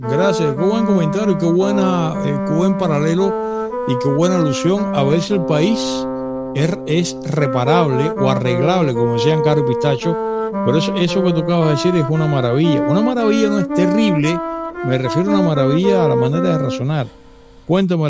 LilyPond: \new Staff \with { instrumentName = "bassoon" } { \time 4/4 \tempo 4 = 114 a4 g2 c4 | g2 a4 b4 | c'4 g4 c2~ | c2 c'8 ais8 a8 g8 |
f4 ais2 a4 | g4 f4 e'4 f'4 | d'4 cis'4 d'4 e'4 | f'8 e'8 d'8 c'8 ais4 c'4 | }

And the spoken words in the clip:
gracias, qué buen comentario, qué buena, eh, qué buen paralelo y qué buena alusión a ver si el país es, es reparable o arreglable, como decían Caro Pistacho. Pero eso, eso que tú acabas de decir es una maravilla. Una maravilla no es terrible, me refiero a una maravilla a la manera de razonar. Cuéntame